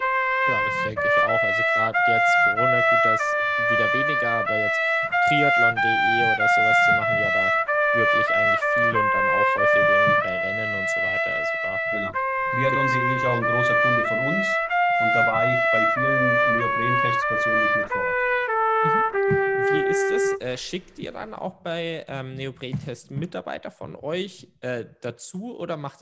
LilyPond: \new Staff \with { instrumentName = "trumpet" } { \time 4/4 \tempo 4 = 94 c''4. d''8 e''4 f''4 | e''4 d''2 e''4 | f''4 g''4 f''4 e''4 | d''4 e''8 d''8 c''4 d''4 |
e''2. c''4~ | c''4 d''4 e''4 f''4 | e''4 d''4 cis''4 d''4 | b'4 a'4 g'2 | }